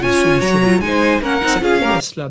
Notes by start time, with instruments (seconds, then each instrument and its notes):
0.00 cello C#4, viola F4, violin C#5 G#5
0.40 cello F#3, viola F#4, violin A#5
0.64 viola F4
0.80 cello G#3, viola D#4, violin C5 G#5
1.21 cello A#3, viola C#4, violin A#4 F#5
1.41 cello C4, viola D#4
1.60 cello C#4, viola F4, violin G#4 F5
1.81 viola G4, violin A#4